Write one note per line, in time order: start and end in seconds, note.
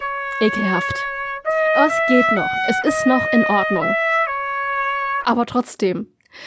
0.00 1.42 C#5
1.44 1.89 D#5
1.89 2.36 E5
2.36 2.83 F#5
2.85 3.81 D#5
3.81 4.27 E5
4.27 5.22 C#5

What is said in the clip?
ekelhaft. Aber es geht noch. Es ist noch in Ordnung. Aber trotzdem.